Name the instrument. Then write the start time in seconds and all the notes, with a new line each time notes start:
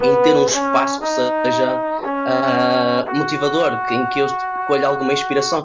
trombone
0.00 B3
0.51 C#4
1.01 D#4
2.04 C#4
3.07 F#4